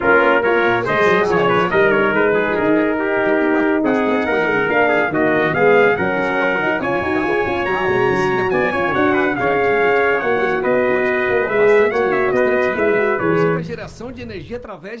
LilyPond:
<<
  \new Staff \with { instrumentName = "trumpet" } { \time 4/4 \tempo 4 = 141 ais'4 cis''4 dis''4 cis''4 | dis''8 cis''8 b'4 ais'2~ | ais'4 fis''2 f''4 | dis''4 f''4 fis''2 |
gis''2 ais''2 | gis''4 fis''4 f''2 | fis''4 dis''2 e''4 | fis''8 e''8 dis''4 e''4 cis''4 | }
  \new Staff \with { instrumentName = "trumpet" } { \time 4/4 f'4 ais'4 c''4 cis''8 b'8 | ais'4. gis'4. g'4~ | g'4 gis'4 ais'4. gis'8 | fis'4 gis'4 ais'2 |
cis''1 | d''8 cis''4 b'8 cis''2~ | cis''4 b'2. | cis''4 b'2. | }
  \new Staff \with { instrumentName = "horn" } { \time 4/4 cis'4 f'4 gis'2 | dis'1~ | dis'2. d'4 | ais4 b4 cis'4. dis'8 |
f'8 fis'8 gis'8 f'8 fis'2~ | fis'8 f'8 fis'4 gis'2 | fis'2. gis'4 | fis'2 e'8 fis'8 gis'4 | }
  \new Staff \with { instrumentName = "tuba" } { \time 4/4 ais2 gis8 fis8 f4 | g4 gis4 dis'2~ | dis'4 c'4 ais8 gis8 ais4 | dis4 gis4 fis2 |
cis'8 dis'8 f'8 cis'8 fis8 gis8 fis4 | b8 cis'8 d'4 cis'2 | ais4 b4. ais8 gis4 | ais4 b4 gis4 e4 | }
>>